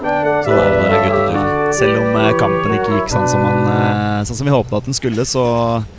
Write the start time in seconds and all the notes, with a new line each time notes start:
0.00 B3 D4 D5 G5
0.21 A3 F#5
0.45 G3 B4 E5
0.87 A3 A4 C#5
1.10 G4
1.31 D3 F#4 A4 D5
1.76 G3 G4 B4
2.20 E3 C#5
2.65 F#3 F#4 A#4
2.90 E4
3.09 B2 D4 F#4 B4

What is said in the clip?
Sånn er det når det er guttetur. Selv om kampen ikke gikk sånn som, man, sånn som vi håpet at den skulle, så,